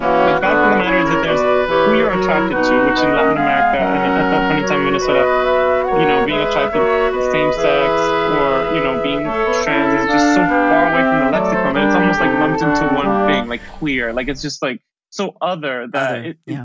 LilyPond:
<<
  \new Staff \with { instrumentName = "flute" } { \time 4/4 \tempo 4 = 143 fis'4 b'4 cis''4 d''4 | cis''2 b'4 dis''4 | f''4 fis''2 cis''4 | dis''4 e''4 fis''4 e''4~ |
e''4 dis''4 e''2~ | e''1 | f''2 e''4 d''8 c''8 | ais'4 a'2 g'4 | }
  \new Staff \with { instrumentName = "oboe" } { \time 4/4 cis'4 fis'4 gis'8 ais'8 b'4~ | b'4 ais'4 fis'2 | gis'4 ais'2. | b'2 cis''4 b'4 |
cis''4 b'2.~ | b'2 cis''4 a'4~ | a'4 g'2 a'4 | g'2 fis'4 d'4 | }
  \new Staff \with { instrumentName = "clarinet" } { \time 4/4 ais4 b4 e'4 fis'4 | g'4 fis'8 e'8 dis'4. cis'8 | b4 cis'2 fis'4~ | fis'2. gis'4 |
fis'2 gis'2~ | gis'2 a'4 e'4 | d'2 c'4 a4 | d'4 dis'4 d'8 c'8 ais4 | }
  \new Staff \with { instrumentName = "bassoon" } { \time 4/4 e4 d4 cis4 b,4 | e4 fis4 b,4 b8 ais8 | gis4 fis2. | b2 ais4 gis4 |
ais4 b4 e2~ | e2 a8 b8 cis'4 | d'4 b4 c'4 fis4 | g4 c4 d4 g4 | }
>>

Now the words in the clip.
The fact of the matter is that there's who you're attracted to, which in Latin America and at that point in time in Venezuela, you know, being attracted same sex or, you know, being trans is just so far away from the lexicon that it's almost like lumped into one thing, like queer. Like it's just like so other that other, it, yeah.